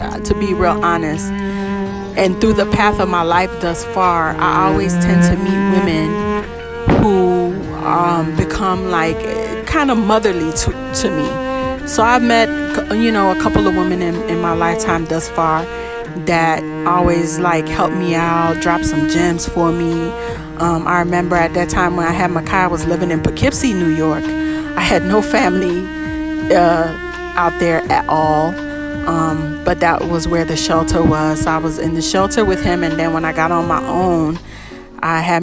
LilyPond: \new Staff \with { instrumentName = "cello" } { \time 4/4 \tempo 4 = 56 gis4 g4 gis4 ais4 | dis8 f8 g8 gis8 ais4 dis4 | a4 ais4 c'4 d'4 | dis'4 a4 ais4 dis4~ |
dis4 dis'4 ais4 dis4~ | dis2 dis'4 d'4 | dis'4 f'4 d'2 | dis'2 d'4 c'4 | }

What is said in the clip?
uh, to be real honest and through the path of my life thus far, I always tend to meet women who um, become like kind of motherly to, to me. So I've met, you know, a couple of women in, in my lifetime thus far that always like help me out, drop some gems for me. Um, I remember at that time when I had my Makai, I was living in Poughkeepsie, New York. I had no family uh, out there at all. Um, but that was where the shelter was. I was in the shelter with him, and then when I got on my own, I had